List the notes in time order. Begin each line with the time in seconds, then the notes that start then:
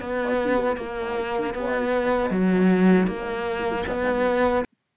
0.00 B3
0.76 A#3
1.54 B3
2.30 F#3
3.07 A#3
3.86 B3